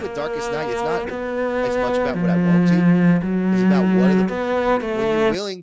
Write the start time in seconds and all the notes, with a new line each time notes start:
0.00 A#3
1.09 B3
2.14 F3
3.22 F#3
4.29 B3
4.80 A3